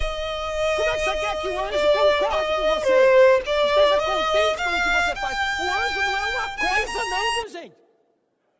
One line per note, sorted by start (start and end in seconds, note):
0.00 1.70 D#5
1.71 2.28 D5
2.30 2.83 D#5
2.83 3.40 C5
3.46 3.99 D5
3.99 4.56 D#5
4.57 5.14 F5
5.15 6.57 G5
6.57 6.85 G#5
6.86 7.43 A#5